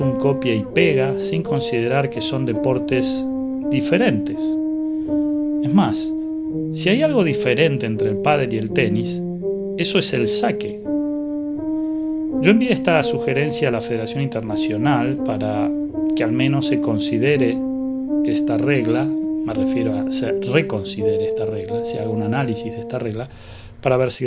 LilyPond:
\new Staff \with { instrumentName = "tuba" } { \time 4/4 \tempo 4 = 83 c'4 g4 ais4 dis'8 d'8 | c'4 d'4 dis'4 d'4 | dis'4 dis4 gis4 g4 | f4 g4 gis4 d'4 |
dis'4 c'4 ais2 | dis'8 d'8 c'8 d'8 dis'4 d'4 | c'4 d'4 dis'4 c'4 | g4 a4 ais2 | }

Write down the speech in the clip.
un copia y pega sin considerar que son deportes diferentes? Es más, si hay algo diferente entre el pádel y el tenis, eso es el saque. Yo envié esta sugerencia a la Federación Internacional para que al menos se considere esta regla, me refiero a se reconsidere esta regla, se haga un análisis de esta regla, para ver si